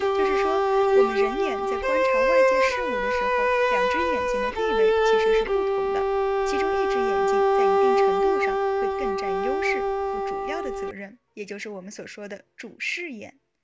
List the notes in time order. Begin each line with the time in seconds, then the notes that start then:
0.00 G4
1.82 C5
2.70 B4
4.55 A4
5.47 G4